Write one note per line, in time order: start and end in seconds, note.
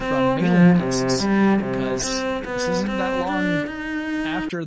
0.00 0.40 C4
0.40 0.79 F3
0.79 1.19 C3
1.19 1.60 G3
1.61 2.01 C3
2.02 2.43 C4
2.44 2.85 B3
2.87 3.27 C4
3.27 3.67 D4
3.67 4.48 D#4